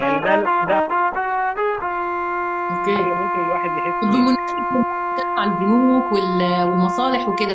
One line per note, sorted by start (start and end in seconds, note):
0.00 0.22 C#4
0.23 0.45 D#4
0.45 0.67 F4
0.68 0.90 D#4
0.90 1.12 F4
1.14 1.56 F#4
1.56 1.78 G#4
1.81 7.51 F4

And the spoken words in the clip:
يعني ده ده اللي أوكي ممكن الواحد يحس بتتكلم على البنوك وال- والمصالح وكده.